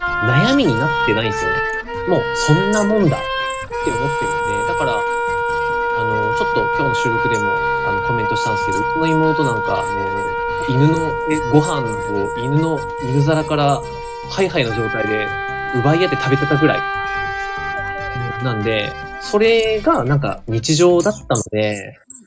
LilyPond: \new Staff \with { instrumentName = "oboe" } { \time 4/4 \tempo 4 = 98 f'4 ais'4 a'4 ais'4~ | ais'4 c''4 ais'2~ | ais'1~ | ais'1~ |
ais'1~ | ais'1 | g'1~ | g'1 | }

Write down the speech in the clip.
悩みになってないんですよね。もうそんなもんだって思ってるんでだからあのちょっと今日の収録でもあのコメントしたんですけどうちの妹なんかあの犬のえご飯を犬の犬皿からハイハイの状態で奪い合って食べてたぐらいなんで、それがなんか日常だったので、